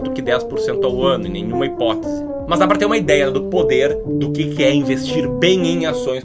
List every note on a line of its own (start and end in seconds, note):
0.00 0.25 C4
0.25 0.51 A#3
0.52 0.73 A3
0.73 0.98 G3
0.99 1.50 F3
1.52 1.77 F4
1.77 2.02 E4
2.03 2.26 D4
2.26 2.51 C#4
2.53 3.03 D4
3.04 3.52 G3
3.52 4.03 A3
4.05 4.56 D3
4.56 4.81 D4
4.81 5.07 C4
5.08 5.59 B3
5.59 5.84 C4
5.88 6.10 B3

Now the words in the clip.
do que 10% ao ano, em nenhuma hipótese. Mas dá para ter uma ideia do poder do que é investir bem em ações